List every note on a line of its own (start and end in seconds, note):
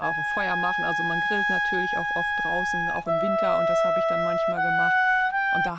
0.00 3.04 G#5
3.05 4.55 E5
4.55 5.31 F#5
5.31 5.69 G5